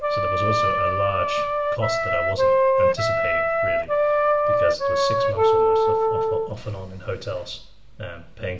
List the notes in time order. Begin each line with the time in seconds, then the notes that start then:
0.00 D5
1.79 E5
2.35 C5
2.96 E5
3.87 D5
4.77 C#5
5.33 A4